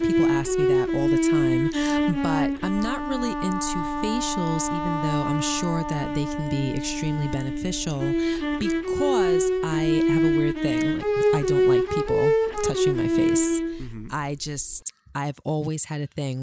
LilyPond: \new Staff \with { instrumentName = "viola" } { \time 4/4 \tempo 4 = 139 e'4 fis'4 e'2 | d'4 cis'4 d'2~ | d'1~ | d'1~ |
d'2~ d'8 e'4 d'8 | e'8 fis'2 e'4.~ | e'8 dis'4 gis'4 fis'4 gis'8 | a'4 gis'8 fis'8 e'2 | }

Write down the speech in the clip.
People ask me that all the time, but I'm not really into facials, even though I'm sure that they can be extremely beneficial because I have a weird thing. Like, I don't like people touching my face. Mm-hmm. I just, I've always had a thing.